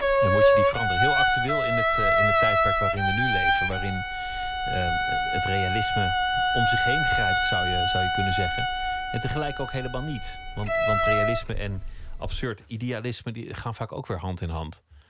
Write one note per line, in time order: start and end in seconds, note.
0.00 0.74 C#5
0.74 1.48 F#5
1.48 2.96 E5
2.96 3.71 G5
3.72 10.66 F#5
10.67 11.42 E5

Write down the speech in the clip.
En moet je die veranderen? Heel actueel in het, uh, in het tijdperk waarin we nu leven, waarin uh, het realisme om zich heen grijpt, zou je, zou je kunnen zeggen. En tegelijk ook helemaal niet. Want, want realisme en absurd idealisme die gaan vaak ook weer hand in hand.